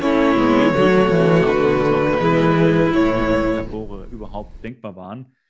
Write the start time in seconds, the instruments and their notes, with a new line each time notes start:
0.00 cello A3, viola C#4, violin E4 C#5
0.36 cello G#3, viola B3
0.73 cello F#3, viola A3, violin F#4
1.10 cello E3
1.45 cello D3, violin B4
2.19 cello E3, viola G#3, violin E4
2.91 cello A2, viola E3, violin C#5